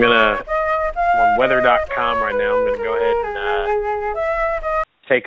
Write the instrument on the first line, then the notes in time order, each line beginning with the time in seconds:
flute
0.00 C#5
0.46 D#5
0.95 F5
1.39 D#5
1.88 C#5
2.30 B4
2.77 A#4
3.23 G#4
4.14 E5
4.62 D#5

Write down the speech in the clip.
gonna I'm on weather.com right now. I'm gonna go ahead and uh, take